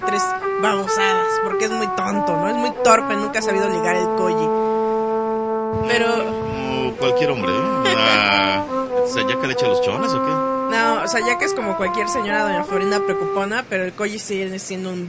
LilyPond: \new Staff \with { instrumentName = "trombone" } { \time 4/4 \tempo 4 = 142 fis'4 g'4 a'4. g'8 | fis'4 d'4. b8 cis'4 | a1~ | a1~ |
a8 b4 c'2 d'8~ | d'8 c'8 b8 c'4 b4 c'8~ | c'4. d'8 e'8 f'8 g'8 e'8 | f'4 d'4 g'2 | }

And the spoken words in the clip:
tres babosadas, porque es muy tonto, ¿no? Es muy torpe, nunca ha sabido ligar el Koji. Pero, Como cualquier hombre, ¿eh? Una... O sea, ¿ya que le echa los chones o qué? no, Sayaka es como cualquier señora doña Florinda preocupona, pero el Koji sigue siendo un